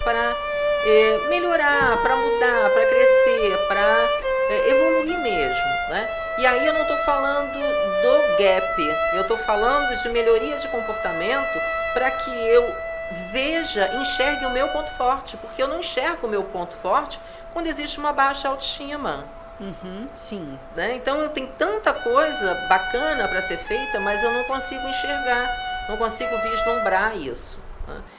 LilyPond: \new Staff \with { instrumentName = "violin" } { \time 4/4 \tempo 4 = 71 d''2 ais'4 c''4 | d''4 c''4 f''4 e''4~ | e''4 d''4 e''4 fis''4 | e''1 |
fis''2 e''2~ | e''1~ | e''2 fis''2 | gis''4 fis''2 e''4 | }